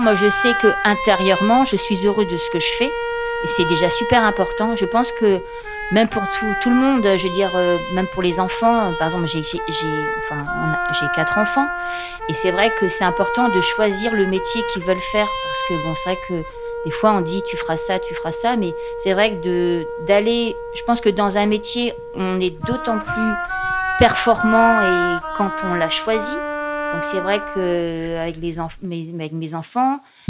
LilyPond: \new Staff \with { instrumentName = "oboe" } { \time 4/4 \tempo 4 = 69 g'4 c''4 ais'2~ | ais'2~ ais'8 gis'8 g'4 | c''4. ais'4. a'4 | f'2 a'4 ais'4 |
gis'8 ais'8 c''2 ais'4~ | ais'1~ | ais'2 dis'8 f'8 fis'4 | f'4 dis'4 d'2 | }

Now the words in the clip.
moi, je sais que intérieurement, je suis heureux de ce que je fais. Et c'est déjà super important. Je pense que même pour tout, le monde, je veux dire, euh, même pour les enfants, euh, par exemple, j'ai, enfin, j'ai quatre enfants. Et c'est vrai que c'est important de choisir le métier qu'ils veulent faire. Parce que, bon, c'est vrai que des fois, on dit tu feras ça, tu feras ça. Mais c'est vrai que d'aller. Je pense que dans un métier, on est d'autant plus performant et quand on l'a choisi. Donc c'est vrai que avec les mes, avec mes enfants,